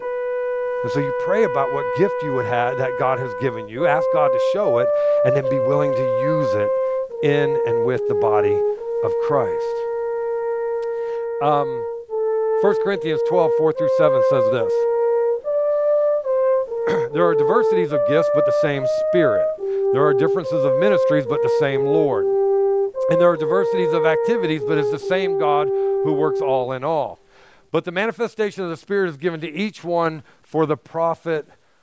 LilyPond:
\new Staff \with { instrumentName = "horn" } { \time 4/4 \tempo 4 = 72 b'1~ | b'8 c''4 d''4 c''4.~ | c''8 ais'4 gis'4 ais'4.~ | ais'2~ ais'8 a'4 ais'8~ |
ais'8 c''4 ais'4 d''4 c''8 | ais'8 a'4 d''4 dis''4 g'8~ | g'8 c''4 ais'8 gis'8 g'4 c''8 | ais'4. gis'8 g'2 | }